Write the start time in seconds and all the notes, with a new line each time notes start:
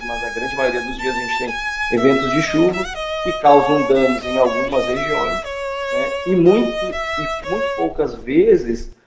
0.00 G#5
0.98 A5
1.47 G#5
1.97 E5
2.45 D#5
2.73 E5
2.84 F#5
2.94 D#5
3.44 C#5
3.96 E5
4.22 D#5
4.45 C#5
4.72 D#5
4.95 E5
5.44 C#5
6.46 D#5
6.92 E5
7.43 C#5